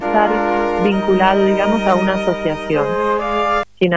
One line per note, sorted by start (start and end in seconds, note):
0.00 0.91 G#3
0.00 0.91 D4
0.00 0.90 F4
0.00 0.91 A#4
0.90 2.71 G3
0.90 2.73 D#4
0.90 2.72 A#4
0.90 3.18 D#5
2.71 3.62 G#3
2.71 3.63 G#4
2.71 3.18 C5
3.18 3.63 D5
3.18 3.63 F5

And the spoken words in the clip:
estar vinculado, digamos, a una asociación sin